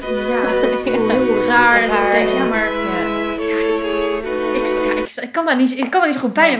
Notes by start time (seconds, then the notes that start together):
0.00 B3 F#4 B4 D#5
0.84 B2 D#4 F#4 B4
1.68 A3 F#4 B4 D#5
2.53 G#3 E4 E5
3.37 A3 A4 C#5
3.82 G#4
4.23 D#4 F#4 B4